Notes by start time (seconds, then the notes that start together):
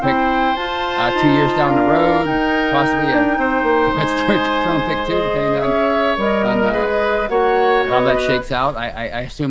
0.00 C4 E4 C5 G5
0.56 F4 A5
1.13 D#4
1.65 D4 A#4 F5
2.23 D#4 G5
3.10 D4
3.37 C4 C5
3.62 A#3
3.93 G#3 G#5
5.06 G#4 D#5
5.59 C#4 C#5 E5
6.17 G3 A#4 D#5
6.46 A#4
6.70 G#3 G#4 B4
7.28 A#3 F#4 C#5 F#5
7.86 B3 D#5
8.15 B4